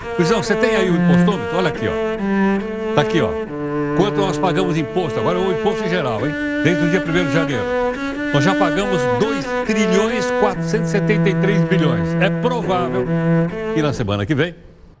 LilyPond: \new Staff \with { instrumentName = "cello" } { \time 4/4 \tempo 4 = 138 ais4 a4 f4 ais4 | a4 g4 a2 | d2. a4~ | a2~ a16 d'4.~ d'16~ |
d'16 cis'4 b4 cis'8 d'4~ d'16~ | d'16 b4 cis'8 b8 a4 b8.~ | b16 e2.~ e8.~ | e4 b,4 e4 a4 | }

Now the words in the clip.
Luizão, você tem aí o impostômetro? Olha aqui, ó. Está aqui, ó. Quanto nós pagamos de imposto? Agora é o imposto geral, hein? Desde o dia 1 de janeiro. Nós já pagamos 2 trilhões 473 bilhões. É provável que na semana que vem